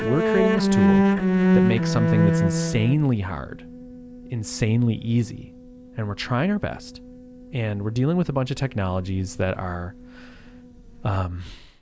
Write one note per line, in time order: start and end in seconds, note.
0.00 0.58 A3
0.58 1.17 G3
1.18 1.76 F#3
1.78 2.93 E3
2.93 11.17 B3